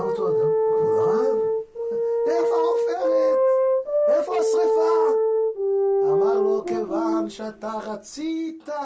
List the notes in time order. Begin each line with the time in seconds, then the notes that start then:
0.00 A#4
0.16 A4
1.75 A#4
2.98 C5
3.85 D5
4.27 A4
5.55 G4
6.64 F4
6.88 E4